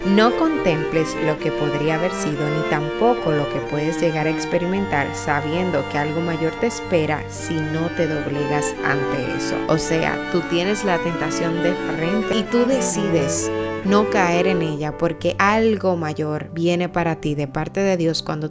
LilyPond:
<<
  \new Staff \with { instrumentName = "violin" } { \time 4/4 \tempo 4 = 130 d''8 c''8 ais'4 c''4 d''4 | e''4 f''4 d''2 | g''2 f''2~ | f''1 |
g''2 a''4 g''4~ | g''4 fis''2 g''8 fis''8 | e''4 fis''2 e''8 d''8 | cis''8 d''8 cis''4 b'4 a'4 | }
  \new Staff \with { instrumentName = "violin" } { \time 4/4 ais'8 a'8 g'4. a'8 ais'4~ | ais'4 c''4 ais'2~ | ais'1~ | ais'1~ |
ais'2 a'4 g'4 | a'2. b'4~ | b'8 a'4. d''8 cis''8 b'8 a'8 | gis'4 a'4 g'4 fis'4 | }
  \new Staff \with { instrumentName = "viola" } { \time 4/4 f'4 g'8 f'8 dis'4 f'4 | g'4 f'2. | dis'2 d'2~ | d'1 |
dis'2. d'4 | e'4 d'2. | e'4 d'8 e'8 fis'4 b4 | e'2 d'8 e'8 fis'4 | }
  \new Staff \with { instrumentName = "cello" } { \time 4/4 ais4 dis'8 d'8 c'4 ais4 | a8 g8 a4 ais4 ais,4 | dis2 ais2~ | ais1 |
dis'4 d'4 c'4 b4 | cis'4 d'4. cis'8 b4 | cis'4 d'8 cis'8 b8 a8 gis8 fis8 | e4 a4 b8 cis'8 d'4 | }
>>